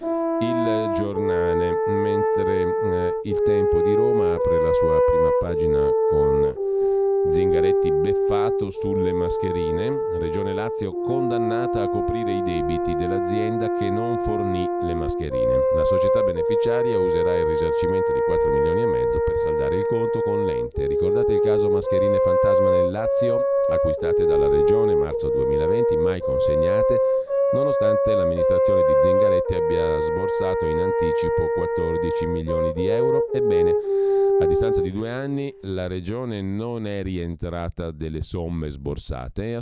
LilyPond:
\new Staff \with { instrumentName = "horn" } { \time 4/4 \tempo 4 = 55 e'4 a'2 gis'4 | b'4 a'4 g'2 | a'2 f'2~ | f'2 c''4 ais'4~ |
ais'2. gis'4 | c''4 cis''4 gis'4 ais'4 | c''4 cis''4 c''4 ais'4~ | ais'4.~ ais'16 c''16 ais'8 gis'8 g'4 | }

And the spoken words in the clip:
il giornale, mentre eh, il Tempo di Roma apre la sua prima pagina con Zingaretti beffato sulle mascherine, Regione Lazio condannata a coprire i debiti dell'azienda che non fornì le mascherine. La società beneficiaria userà il risarcimento di 4 milioni e mezzo per saldare il conto con l'ente. Ricordate il caso mascherine fantasma nel Lazio, acquistate dalla Regione marzo 2020, mai consegnate? Nonostante l'amministrazione di Zingaretti abbia sborsato in anticipo 14 milioni di euro. Ebbene, a distanza di due anni la regione non è rientrata delle somme sborsate e ha